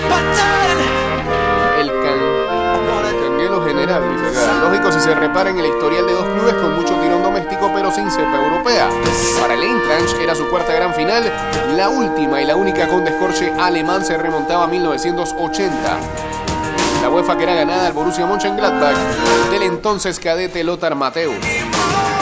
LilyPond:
<<
  \new Staff \with { instrumentName = "flute" } { \time 4/4 \tempo 4 = 97 dis''2 f''4 dis''4 | f''8 dis''8 d''4 c''4 ais'4~ | ais'4 d''4 dis''4 f''4 | g''4 a''4 ais''2~ |
ais''4 f''4 g''2~ | g''1~ | g''2 ais''2 | gis''4 fis''4. dis''8 cis''4 | }
  \new Staff \with { instrumentName = "oboe" } { \time 4/4 ais'4 c''4 d''4 c''4~ | c''4. ais'4 a'8 f'4~ | f'4 ais'2.~ | ais'4 c''4 d''2~ |
d''2 dis''4 ais'4~ | ais'1~ | ais'1~ | ais'2 c''4 ais'4 | }
  \new Staff \with { instrumentName = "clarinet" } { \time 4/4 g'2 gis'4 g'4 | f'2~ f'8 dis'8 d'4~ | d'4 f'4 g'4 f'4 | dis'2 f'2~ |
f'4 ais'2 dis'4~ | dis'1~ | dis'2. f'4~ | f'4 dis'4 c'4 f'4 | }
  \new Staff \with { instrumentName = "bassoon" } { \time 4/4 dis'4 c'4 b4 c'8 ais8 | a4 ais4 f4 ais,4~ | ais,4 ais4 g4 d'4 | dis'4 c'4 ais2~ |
ais2 dis2~ | dis1~ | dis4 dis'2 d'4~ | d'4 dis'4 a4 ais4 | }
>>